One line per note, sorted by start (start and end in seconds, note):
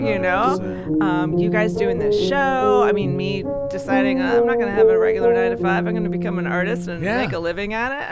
0.00 0.43 C#4
0.44 0.86 F#3
0.86 1.29 D#3
1.31 1.74 F3
1.75 1.96 A#3
1.97 2.18 G#3
2.20 2.60 F#3
2.60 3.01 G#3
3.01 3.43 C#3
3.43 3.86 C#4
3.89 4.28 C4
4.28 4.71 A#3
4.75 5.18 A3
5.20 5.58 A#3
5.58 6.87 F3